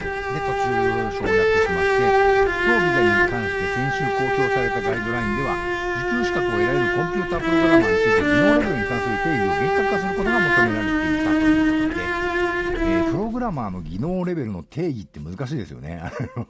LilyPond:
\new Staff \with { instrumentName = "cello" } { \time 4/4 \tempo 4 = 146 g'2. a'4 | g'2 f'2 | g'1 | f'1~ |
f'2 e'4 a'4 | d'4 g'2.~ | g'4 f'4 dis'2~ | dis'4 f'2 e'4 | }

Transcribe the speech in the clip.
で、途中省略しまして、同ビザに関して先週公表されたガイドラインでは、受給資格を得られるコンピュータープログラマーについて技能レベルに関する定義を厳格化することが求められていたということで、えー、プログラマーの技能レベルの定義って難しいですよね。